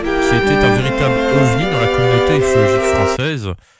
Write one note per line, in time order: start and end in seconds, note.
0.00 0.39 A#3
0.00 0.41 E4
0.00 0.79 G4
0.00 0.81 G5
0.41 0.81 G3
0.41 0.81 D4
0.79 1.60 A3
0.79 1.60 C4
0.79 1.58 C5
0.79 2.39 F5
1.59 2.41 B3
1.59 3.17 G4
1.59 2.38 D5
2.39 3.17 C4
2.39 2.78 C5
2.39 3.17 E5
2.78 3.17 A#4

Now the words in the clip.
qui était un véritable ovni dans la communauté ufologique française,